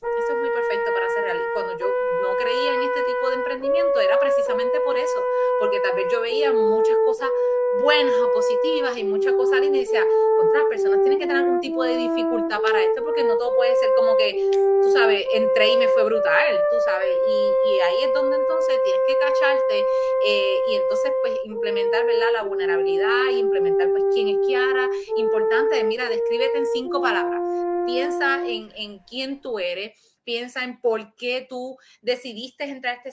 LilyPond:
\new Staff \with { instrumentName = "horn" } { \time 4/4 \tempo 4 = 67 ais'2 b'2 | cis''4 b'2 a'4 | b'2 g'4 a'4 | g'8 f'8 e'4 a'8 ais'8 c''4 |
g'4 c''4 d''4 c''4~ | c''1 | ais'4 g'2. | a'4 ais'4 f'2 | }